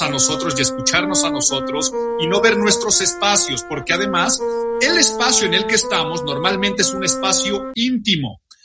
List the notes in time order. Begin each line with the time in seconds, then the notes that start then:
0.00 C4
0.96 D4
1.48 C4
1.90 A#3
2.89 F4
3.87 C4
4.38 A#3
4.84 A3
5.80 B3
6.79 C4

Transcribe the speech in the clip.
a nosotros y escucharnos a nosotros y no ver nuestros espacios, porque además el espacio en el que estamos normalmente es un espacio íntimo,